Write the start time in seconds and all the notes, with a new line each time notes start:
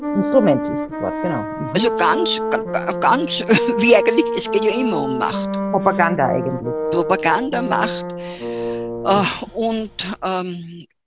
0.00 D4
0.90 D#4
1.77 A3
2.64 F3
3.53 A#3
4.43 A3
5.30 G3
6.18 F3
6.61 D#3
7.50 F3
8.37 A#2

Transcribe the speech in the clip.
Instrument ist das Wort, genau. Mhm. Also ganz, ganz, wie eigentlich, es geht ja immer um Macht. Propaganda eigentlich. Propaganda, Macht. Äh, und ähm,